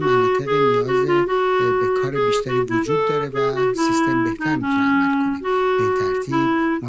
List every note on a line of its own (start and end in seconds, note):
0.00 0.43 F#4
0.44 0.85 G#4
0.85 1.06 F#4
1.06 1.26 F4
1.26 2.11 F#4
2.12 2.44 G#4
2.45 2.66 F#4
2.67 2.85 E4
2.85 3.28 A4
3.32 3.53 G#4
3.53 3.74 F#4
3.74 4.36 E4
4.36 4.58 D#4
4.59 5.40 C#4
5.40 6.25 F#4
6.28 6.81 E4